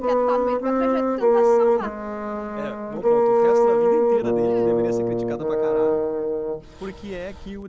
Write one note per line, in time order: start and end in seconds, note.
0.00 0.60 B3
0.60 1.20 C4
1.20 1.80 A#3
1.80 3.00 G#3
3.02 4.20 A#3
4.20 5.38 A#2
5.38 6.58 D#3